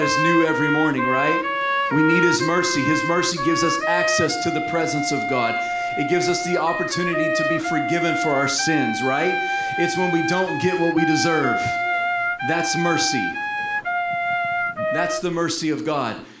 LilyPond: \new Staff \with { instrumentName = "trumpet" } { \time 4/4 \tempo 4 = 126 c''4 ais'4 c''4 cis''4 | ais'4 c''2 cis''4 | dis''4 f''2.~ | f''2 dis''8 cis''8 dis''4 |
f''2 g''2~ | g''2 gis''4 g''4 | f''2 g''2 | gis''4 f''2 dis''4 | }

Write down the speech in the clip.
is new every morning, right? We need His mercy. His mercy gives us access to the presence of God. It gives us the opportunity to be forgiven for our sins, right? It's when we don't get what we deserve. That's mercy. That's the mercy of God.